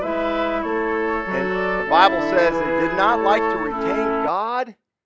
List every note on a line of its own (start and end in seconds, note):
0.00 0.63 G#3
0.00 1.24 E4
0.00 0.61 B4
0.00 0.62 E5
0.62 1.25 A3
0.62 2.48 A4
0.62 1.53 C#5
1.26 1.85 F#3
1.26 1.87 F#4
1.53 1.83 D5
1.85 2.16 C#3
1.85 3.71 E4
1.85 2.48 E5
2.16 2.44 D3
2.44 3.05 E3
2.44 3.08 B4
2.50 3.07 G#4
3.07 4.28 A3
3.07 3.69 A4
3.07 3.69 C#5
3.69 4.28 C#4
3.69 4.28 E4
3.69 4.28 A4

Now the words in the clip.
And the Bible says they did not like to retain God